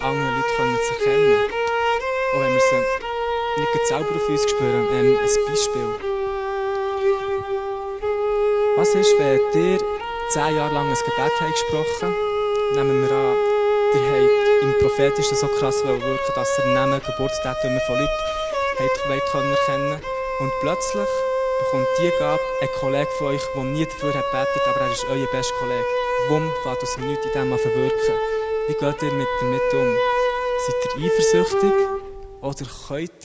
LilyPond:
\new Staff \with { instrumentName = "violin" } { \time 4/4 \tempo 4 = 60 ais'4 gis'8 ais'8 c''4 ais'4 | gis'2 g'2 | gis'2 ais'2 | gis'1 |
cis''4 dis''4. cis''16 c''16 cis''4 | c''1 | cis''4 b'2 a'4~ | a'4 b'2 a'8 g'8 | }